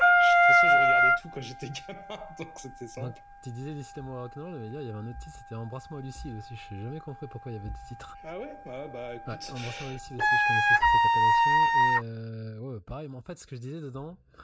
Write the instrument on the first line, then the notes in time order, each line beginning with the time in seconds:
trumpet
0.00 F5
1.19 G5
10.19 G#5
10.80 A#5